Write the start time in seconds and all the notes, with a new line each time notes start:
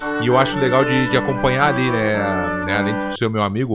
0.00 D3 D4 F#4 A4
0.28 E3 G4
0.50 F#3 A4
0.79 D3
1.03 G3 B4
1.35 G4
1.57 F#3 E4 C#5
1.84 E3
2.11 F#3 D4 A4 D5
2.67 G3 G4 B4